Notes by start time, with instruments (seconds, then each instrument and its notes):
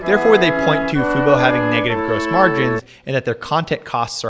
0.00 bassoon E3, clarinet B3, oboe G#4, flute E5
0.47 clarinet C#4
0.93 bassoon B3, clarinet D4, oboe F#4, flute D5
1.37 oboe G#4
1.87 bassoon A3, clarinet E4, oboe A4, flute C#5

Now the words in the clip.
Therefore, they point to Fubo having negative gross margins and that their content costs are